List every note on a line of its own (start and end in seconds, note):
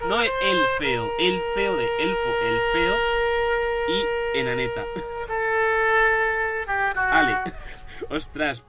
0.00 0.24 A#4
0.24 0.80 C5
0.83 5.27 A#4
5.28 6.66 A4
6.66 6.94 G4
6.94 7.50 F#4